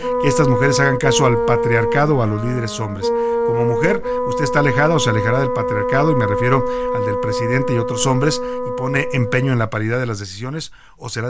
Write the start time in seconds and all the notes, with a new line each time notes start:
0.00 B3
1.01 A#3
2.01 G#3
3.00 A#3
4.01 B3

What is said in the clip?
que estas mujeres hagan caso al patriarcado o a los líderes hombres. Como mujer, usted está alejada o se alejará del patriarcado, y me refiero al del presidente y otros hombres, y pone empeño en la paridad de las decisiones, o será